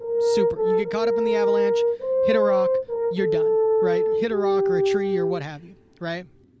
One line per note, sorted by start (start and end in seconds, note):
0.00 0.56 A#4
0.56 0.84 A4
0.84 1.98 A#4
1.99 2.85 C5
2.88 3.16 A#4
3.16 4.29 A4
4.29 5.43 G4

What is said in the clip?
Super. You get caught up in the avalanche, hit a rock, you're done, right? Hit a rock or a tree or what have you, right?